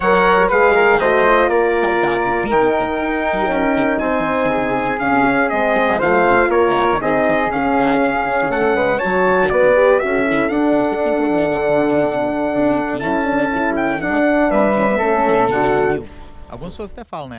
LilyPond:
<<
  \new Staff \with { instrumentName = "trumpet" } { \time 4/4 \tempo 4 = 120 fis''4 f''4 dis''4 d''4~ | d''4 g''2. | gis''2 f''4 dis''4 | f''4 cis''4 dis''4 f''4~ |
f''4 fis''4 a''4 d''4 | e''4 fis''2.~ | fis''2 a''4. g''8 | fis''4 e''2 fis''4 | }
  \new Staff \with { instrumentName = "flute" } { \time 4/4 cis''4 b'8 ais'8 c''4 ais'4~ | ais'1 | c''4 gis'2. | c''4 ais'4 gis'2~ |
gis'4 a'8 b'8 cis''4 b'4 | a'1~ | a'1~ | a'4 b'4 a'2 | }
  \new Staff \with { instrumentName = "horn" } { \time 4/4 ais'4 gis'4 fis'8 f'4.~ | f'4 dis'2.~ | dis'2 cis'4 c'4 | f'2 dis'4 cis'4~ |
cis'2 fis'4. g'8 | fis'8 e'8 d'2.~ | d'2 e'8 d'8 e'4 | d'4. cis'16 b16 cis'4 fis'4 | }
  \new Staff \with { instrumentName = "bassoon" } { \time 4/4 fis4 gis4 a4 ais4~ | ais4 dis4 dis'4 cis'4 | c'2 cis'4 gis4 | a4 ais4 c'4 cis'4~ |
cis'4 a8 gis8 fis4 b4 | cis'4 d'2 d4~ | d4 d'4 cis'2 | d'4 g4 a4 d4 | }
>>